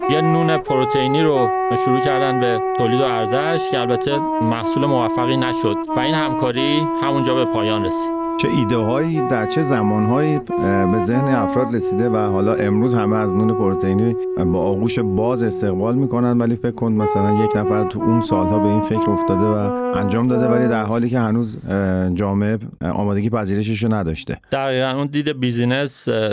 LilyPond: \new Staff \with { instrumentName = "saxophone" } { \time 4/4 \tempo 4 = 92 fis'4 gis'4 fis'2~ | fis'2~ fis'16 dis'8. e'4~ | e'4 dis'4 e'2~ | e'2 fis'2 |
f'4 cis'4 fis'2~ | fis'1~ | fis'2 gis'4 fis'8 e'8 | dis'4 e'4 b4 a4 | }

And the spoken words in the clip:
یه نون پروتئینی رو شروع کردن به تولید و ارزش که البته محصول موفقی نشد و این همکاری همونجا به پایان رسید. چه ایده هایی در چه زمان هایی به ذهن افراد رسیده و حالا امروز همه از نون پروتئینی با آغوش باز استقبال می‌کنن ولی فکر کن مثلا یک نفر تو اون سالها به این فکر افتاده و انجام داده ولی در حالی که هنوز جامعه آمادگی پذیرشش رو نداشته دقیقا اون دید business